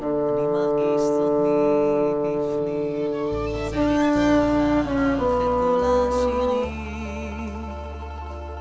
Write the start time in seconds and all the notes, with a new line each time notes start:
0.00 D3
3.73 D4
4.85 C#4
5.17 B3